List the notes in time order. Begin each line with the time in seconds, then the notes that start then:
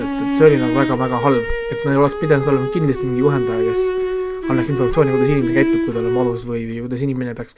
0.00 C#4
0.46 D#4
0.94 A#4
1.95 G#4
2.94 F#4
4.42 E4
4.69 F#4
4.92 G#4
5.40 E4
5.92 F#4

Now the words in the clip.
et, et see oli nagu väga-väga halb, et neil oleks pidanud olema kindlasti mingi juhendaja, kes annaks informatsiooni, kuidas inimene käitub, kui tal on valus või, või kuidas inimene peaks